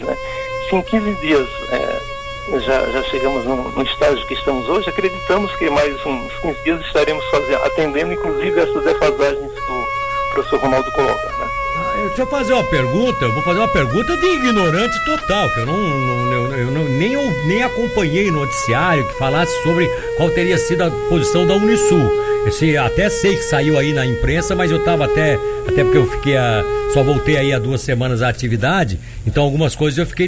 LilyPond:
\new Staff \with { instrumentName = "viola" } { \time 4/4 \tempo 4 = 69 c''4 cis''2 c''4 | cis''1 | c''4 gis'2 cis''4 | dis''4 cis''4 c''4 cis''4 |
dis''4 e''8 dis''8 cis''4 b'4~ | b'4 cis''4 b'4 ais'4 | gis'2 ais'2 | gis'4. fis'8 gis'2 | }